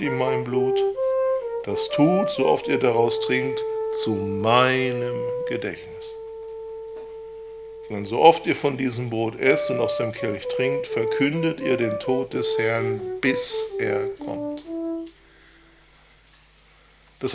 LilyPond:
\new Staff \with { instrumentName = "horn" } { \time 4/4 \tempo 4 = 127 ais'8 a'8 g'4 c''4 ais'8 a'8 | d''4 c''8 ais'8 a'2~ | a'2 b'2 | a'1~ |
a'1 | d''4. cis''8 b'4 a'4 | b'8 c''8 d''8 b'8 a'4 g'8 fis'8 | b'8 a'8 g'4 d'4 e'4 | }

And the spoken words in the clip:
in meinem Blut. Das tut, so oft ihr daraus trinkt, zu meinem Gedächtnis. Denn so oft ihr von diesem Brot esst und aus dem Kelch trinkt, verkündet ihr den Tod des Herrn, bis er kommt. Das